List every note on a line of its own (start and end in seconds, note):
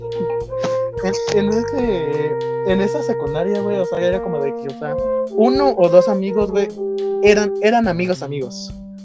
0.00 0.47 A#4
0.48 0.93 C5
0.93 4.82 A#4
4.85 5.30 C5
5.30 5.75 G4
5.75 6.22 C5
6.27 6.49 A#4
6.49 6.72 G#4
6.76 7.71 G4